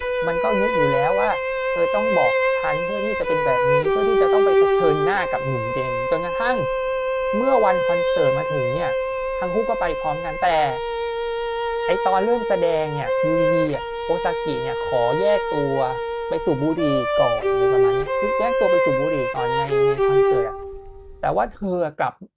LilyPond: \new Staff \with { instrumentName = "violin" } { \time 4/4 \tempo 4 = 93 b'2 c''2~ | c''4 b'4 g'2 | c''1~ | c''1~ |
c''16 ais'2.~ ais'8.~ | ais'16 c''4 ais'2~ ais'8.~ | ais'2 d''4 g'4 | c''2 ais'8 gis'8 g'4 | }